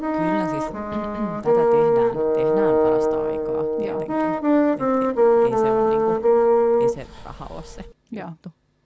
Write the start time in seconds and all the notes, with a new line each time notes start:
0.00 D#4
0.73 G#3
1.43 A#3
2.12 D#3
4.07 D#4
4.41 D4
4.78 C4
5.15 A#3
5.49 A3
6.21 A#3